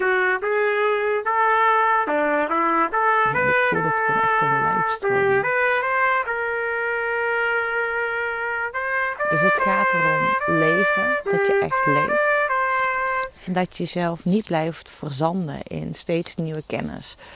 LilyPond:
\new Staff \with { instrumentName = "trumpet" } { \time 4/4 \tempo 4 = 144 fis'4 gis'2 a'4~ | a'4 d'4 e'4 a'4 | b'4 a'2. | g'4 b'4 c''4 ais'4~ |
ais'1~ | ais'4 c''4 d''4 c''4~ | c''4 d''2 g'4 | c''4 d''4 c''2 | }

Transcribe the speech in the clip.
Ja, en ik voel dat gewoon echt door mijn lijf stromen. Dus het gaat erom leven, dat je echt leeft. En dat je jezelf niet blijft verzanden in steeds nieuwe kennis.